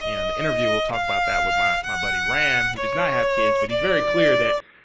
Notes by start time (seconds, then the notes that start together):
0.00 D#5
0.92 F5
1.83 F#5
2.76 C#5
3.69 D5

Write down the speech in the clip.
You know, in the interview we'll talk about that with my, my buddy Ram, who does not have kids, but he's very clear that